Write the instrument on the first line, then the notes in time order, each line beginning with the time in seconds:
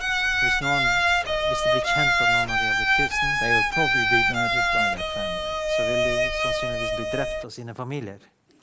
violin
0.00 F#5
0.61 F5
1.26 D#5
1.84 F5
2.48 G5
3.10 G#5
3.71 G5
4.33 F5
4.97 D#5